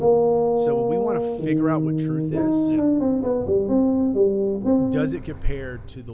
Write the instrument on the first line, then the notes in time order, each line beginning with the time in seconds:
tuba
0.00 A#3
1.38 D#3
2.35 D#4
2.77 D4
3.00 C4
3.23 B3
3.47 G3
3.68 C4
4.14 G3
4.64 C4